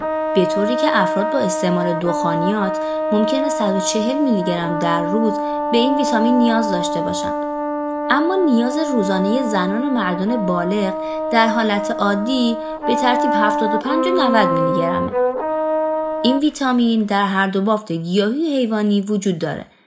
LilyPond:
\new Staff \with { instrumentName = "trombone" } { \time 4/4 \tempo 4 = 117 dis'1 | d'4 dis'2.~ | dis'4 d'2.~ | d'1~ |
d'1 | dis'1~ | dis'4 d'2 c'4~ | c'4. b8 dis'2 | }